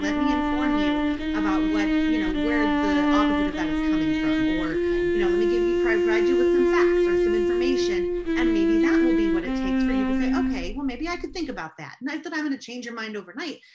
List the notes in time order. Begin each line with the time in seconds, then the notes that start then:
0.00 D4
1.19 D#4
2.34 D4
3.53 D#4
4.72 F4
8.25 E4
9.44 C4